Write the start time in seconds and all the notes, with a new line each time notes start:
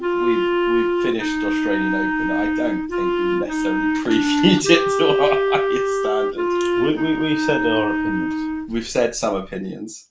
0.00 F4
1.16 D#4
2.88 F4
3.46 D#4
4.04 D4
4.63 G4
6.35 F4
6.93 D#4